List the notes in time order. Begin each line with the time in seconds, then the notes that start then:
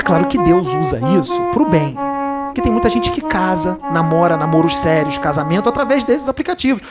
0.02 C#4
0.33 F4
0.61 F#4
0.99 C4
1.25 F4
1.58 D#4
1.91 C#4
2.53 F4
3.18 D#4
3.77 C#4